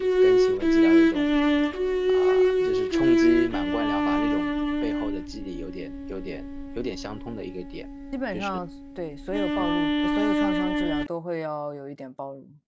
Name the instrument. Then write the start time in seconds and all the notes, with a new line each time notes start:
viola
0.00 F#4
0.61 E4
1.14 D4
1.73 F#4
2.91 E4
3.51 D4
5.26 C#4
9.32 D4